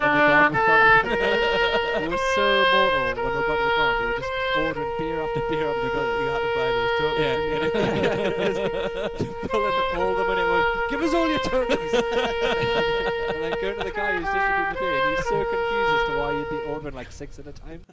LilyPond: \new Staff \with { instrumentName = "oboe" } { \time 4/4 \tempo 4 = 114 d'4 a'4 ais'2 | c''2 ais'2 | c''4 ais'2.~ | ais'1~ |
ais'2 c''4 ais'4~ | ais'4 c''4 ais'2~ | ais'2~ ais'8 gis'8 g'4 | c''4 ais'2. | }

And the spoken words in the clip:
in the ground without even knowing. we were so mortal when we got to the ground. We were just ordering beer after beer after you, got, beer. you had to buy those tokens, Yeah, didn't you? it- was like pulling all the money. Well, Give us all your tokens, and then going to the guy who's distributing the beer, and he was so confused as to why you'd be ordering like six at a time.